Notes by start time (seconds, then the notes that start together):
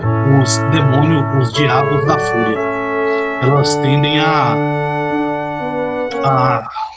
0.00 A2 C#4 E4 A4
1.52 A3 E4 A4 C#5
1.78 G#3
2.04 F#3 F#4 D5
2.53 A3 C#4 E5
3.55 D3 D4 F#5
5.09 D4
5.60 B3 B4
6.10 A#3 C#4 C#5